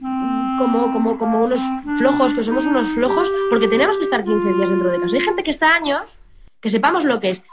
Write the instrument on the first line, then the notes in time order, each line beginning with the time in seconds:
clarinet
0.00 C4
1.18 A#3
1.50 C4
1.83 D4
2.45 D#4
3.04 G4
4.23 F4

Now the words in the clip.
como, como, como unos flojos, que somos unos flojos, porque tenemos que estar 15 días dentro de casa. Hay gente que está años, que sepamos lo que es.